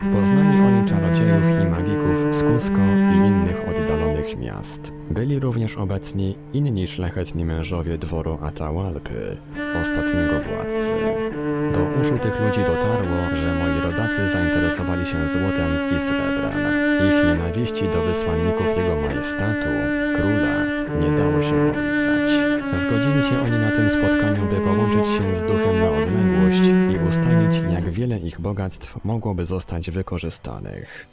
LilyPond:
\new Staff \with { instrumentName = "cello" } { \time 4/4 \tempo 4 = 69 g4 e4 d4 g4 | a4 d2.~ | d2. d'4 | a4 d4 b4 cis'4 |
d'4 cis'2 d'4 | a2 d'2 | d4 d'4 cis'4 d'4 | gis4 a4 fis4 e4 | }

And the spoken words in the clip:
Poznali oni czarodziejów i magików z Cusco i innych oddalonych miast. Byli również obecni inni szlachetni mężowie dworu Atahualpy, ostatniego władcy. Do uszu tych ludzi dotarło, że moi rodacy zainteresowali się złotem i srebrem. Ich nienawiści do wysłanników jego majestatu, króla, nie dało się opisać. Zgodzili się oni na tym spotkaniu, by połączyć się z duchem na odległość i ustalić, jak wiele ich bogactw mogłoby zostać wykorzystanych.